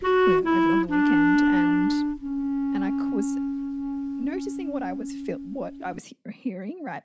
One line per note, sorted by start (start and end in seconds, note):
0.02 0.42 F#4
0.42 0.85 E4
0.88 2.17 D4
2.17 5.99 C#4